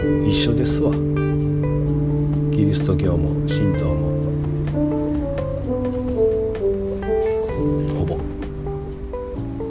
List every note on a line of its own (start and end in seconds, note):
0.00 4.72 D3
4.73 5.18 D4
5.18 5.66 C#4
5.67 6.14 B3
6.14 6.59 A3
6.59 7.06 G3
7.06 7.53 A3
7.57 8.04 D3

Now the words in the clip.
う一緒ですわ。キリスト教も神道も。ほぼ。